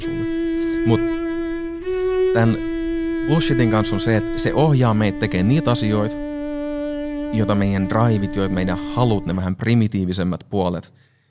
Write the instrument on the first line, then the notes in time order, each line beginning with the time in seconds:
viola
0.02 E4
1.82 F#4
2.44 E4
4.84 D4